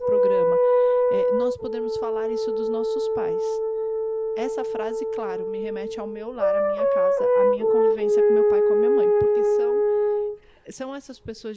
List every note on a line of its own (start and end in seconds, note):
0.00 1.59 B4
1.59 6.38 A4
6.38 6.78 D5
6.78 7.18 C#5
7.18 7.58 B4
7.60 7.97 A4
7.97 10.37 G#4